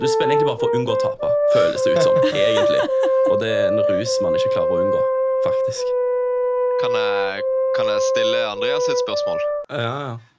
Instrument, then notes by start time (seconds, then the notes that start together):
horn
0.00 A4
0.58 A#4
0.86 C5
1.19 D5
1.74 C5
2.31 D5
2.86 C5
3.46 D5
4.04 C5
5.75 B4
7.35 C5
8.53 B4
9.09 D5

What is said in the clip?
Du spiller egentlig bare for å unngå å tape, føles det ut som. egentlig. Og det er en rus man ikke klarer å unngå, faktisk. Kan jeg, kan jeg stille Andreas et spørsmål? Ja, ja.